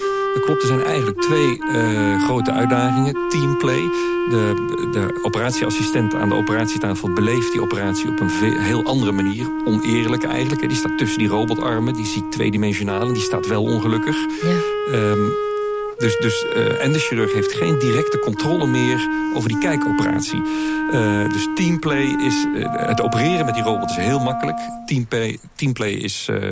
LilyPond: \new Staff \with { instrumentName = "clarinet" } { \time 4/4 \tempo 4 = 77 g'4. f'8 dis'8 d'8 c'4 | f'2. dis'4~ | dis'4 f'4 dis'4. d'8 | dis'1~ |
dis'8 fis'4 dis'4 gis'4.~ | gis'8 ais'4. g'8 gis'4 dis'8~ | dis'4 d'4 dis'2 | d'4 ais2. | }